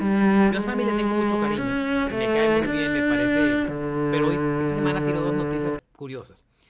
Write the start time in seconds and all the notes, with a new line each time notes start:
0.00 G3
0.53 G#3
1.57 C#4
2.10 A3
2.65 D4
3.68 D3